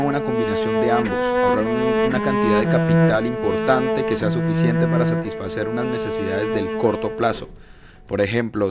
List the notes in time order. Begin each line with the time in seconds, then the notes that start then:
0.00 A3
1.08 B3
1.58 A3
2.12 G#3
2.64 E3
3.14 A3
4.21 E3
5.24 A3